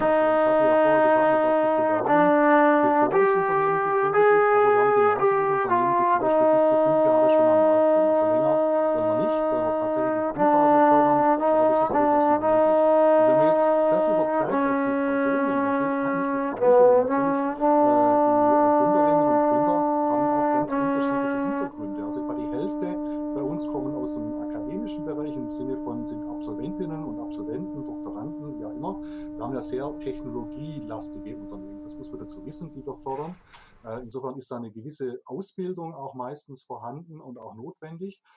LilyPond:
\new Staff \with { instrumentName = "trombone" } { \time 4/4 \tempo 4 = 58 dis'2 d'4 g'4 | gis'4 g'8 f'8 dis'2~ | dis'2 d'4 dis'8 d'8 | dis'2 cis'2 |
b8 cis'8 d'2. | cis'4 d'2.~ | d'1~ | d'1 | }